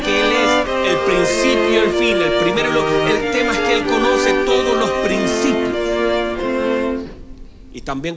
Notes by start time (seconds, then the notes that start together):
0.00 B3 D4 D5 G5
0.33 F5
0.64 C4 G4 C5 D#5
0.97 A#3
1.26 A3 F4
1.91 A#3 A#4 D5
2.55 D#3 G4 D#5
3.19 A#3 D4 F5
3.55 G#4
3.83 B3 G4 G5
4.46 C4 D#5
5.09 A3 F4
5.70 A#3 D5
6.37 A3 C4 C5